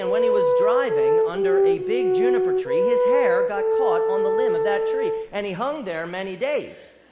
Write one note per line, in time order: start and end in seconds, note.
0.00 0.87 B4
0.87 1.31 A4
1.33 1.77 G4
1.77 2.65 F#4
2.65 3.53 B4
3.53 5.29 A4